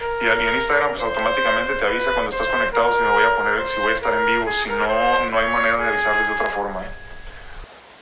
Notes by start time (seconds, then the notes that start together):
0.00 A#4
0.98 C5
1.85 B4
2.31 C5
2.72 A#4
3.57 C5
4.02 A#4
4.45 G#4
4.68 A#4
4.87 C5
5.34 C#5
5.78 G#4